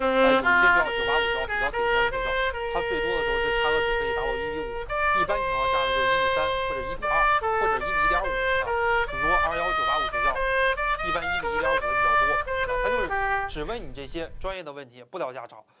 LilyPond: \new Staff \with { instrumentName = "oboe" } { \time 4/4 \tempo 4 = 142 c'4 f'4 ais'4. gis'8 | ais'4 c''4 ais'2~ | ais'2.~ ais'8 d''8~ | d''8 c''2.~ c''8~ |
c''8 d''4 a'4 d''4 c''8~ | c''8 ais'4 d''4 dis''4. | d''8 c''4 d''8 dis''8 f''8 ais'8 c''8 | d''4. c''8 b'4 g'4 | }